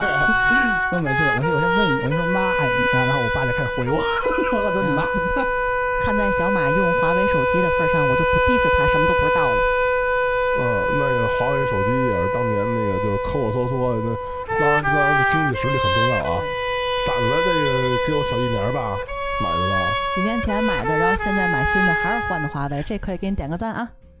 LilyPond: \new Staff \with { instrumentName = "oboe" } { \time 4/4 \tempo 4 = 85 fis'4. gis'8 ais'4 b'4~ | b'4. ais'8 b'2~ | b'1~ | b'1~ |
b'1~ | b'8 a'8 g'4 c''4 b'4~ | b'2. cis''4~ | cis''4 b'8 a'8 gis'2 | }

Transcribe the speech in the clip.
对，我每次我先我先问，我就说妈，哎，然后然后我爸就开始回我，然后说你妈不在。看在小马用华为手机的份上，我就不 diss 他，什么都不知道了。嗯，那个华为手机也是当年那个就是抠抠缩缩的，那当然当然这经济实力很重要啊。攒了这个给我小一年吧买的吧，几年前买的，然后现在买新的，还是换的华为，这可以给你点个赞啊！